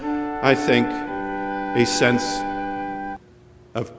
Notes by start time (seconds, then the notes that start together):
0.00 D4 A4 F#5
1.05 G3 B4 G5